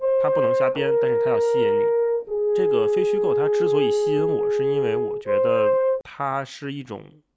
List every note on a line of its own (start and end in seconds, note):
0.00 0.75 C5
0.75 2.25 A#4
2.27 5.25 G#4
5.25 6.00 C5